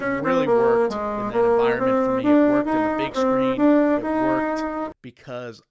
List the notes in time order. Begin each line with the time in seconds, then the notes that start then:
0.00 C#4
0.24 C4
0.46 A#3
0.89 G#3
1.32 A#3
1.78 C4
2.22 D4
2.65 D#4
3.14 C4
3.56 D4
4.01 D#4